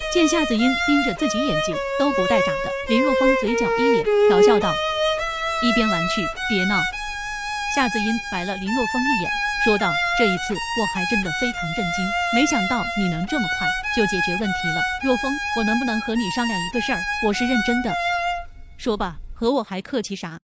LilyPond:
\new Staff \with { instrumentName = "violin" } { \time 4/4 \tempo 4 = 104 dis''4 f''4 dis''4 cis''4~ | cis''4 c''4 ais'4 gis'4 | dis''4 e''2 fis''4 | gis''2. a''4 |
gis''4 f''4 fis''16 ais''8. gis''8 fis''8 | f''2. fis''4 | gis''4 fis''4 gis''2 | ais''4 gis''4 fis''4 f''4 | }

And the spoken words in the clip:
见夏子音盯着自己眼睛都不带眨的，林若风嘴角一咧，调笑道：“一边玩去，别闹。”夏子音白了林若风一眼，说道：“这一次我还真的非常震惊，没想到你能这么快。”就解决问题了，若风，我能不能和你商量一个事儿？我是认真的，说吧，和我还客气啥？